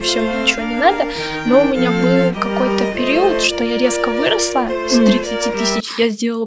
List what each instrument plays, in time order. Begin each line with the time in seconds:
0.00 cello A3, viola F4, violin C5 F5
0.30 viola C4
0.56 cello A#3, viola D4, violin A#4
1.17 cello D#3, viola D#4, violin G5
1.45 viola D4
1.74 cello F3, viola C4, violin A4 F5
2.33 cello G3, viola G4, violin A#4 D#5
2.92 cello A3, viola F4, violin C5
3.48 cello A#3, violin A#4 D5
4.67 cello A3, violin C5
5.22 cello A#3, violin A#4 D5
5.53 cello G3, viola G4, violin E5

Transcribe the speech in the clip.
все, мне ничего не надо. Но у меня был какой-то период, что я резко выросла с 30 тысяч, я сделала